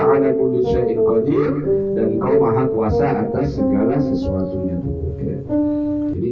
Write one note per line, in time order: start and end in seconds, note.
0.00 0.64 A3
0.64 0.95 A#3
0.95 1.27 A3
1.29 1.61 D3
1.64 2.26 G3
2.26 2.89 A3
2.89 3.54 A#3
3.57 4.21 C4
4.21 4.82 C#4
4.82 5.46 C#3
5.48 6.13 D4